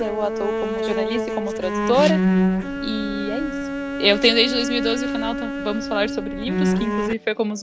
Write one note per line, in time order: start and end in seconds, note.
0.00 1.61 A3
1.61 1.93 G#3
1.96 2.61 F#3
2.62 6.47 C#4
6.47 6.77 F#3
6.77 7.10 G#3